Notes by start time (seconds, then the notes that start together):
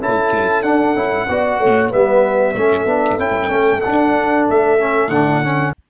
0.00 C#4 E4 A4 A5
0.62 D4 F#5
0.94 C#4 E4
1.28 B3 F#4 D5
1.59 A3 C#5
1.89 G3 B3 B4 E5
2.55 A3 C#4 A4
2.85 B3 D4
3.18 C#4 E4 G5
3.48 A3 C#4
3.81 D4 F#5
4.50 A3 E5
4.79 C#4
5.08 D3 D4 F#5
5.43 C#4